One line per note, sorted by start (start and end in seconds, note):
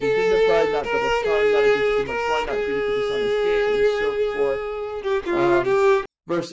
0.00 0.83 A4
0.83 1.23 A#4
1.23 2.05 G#4
2.06 2.47 A#4
2.49 5.02 G#4
5.02 5.22 G4
5.26 5.64 F4
5.64 6.05 G4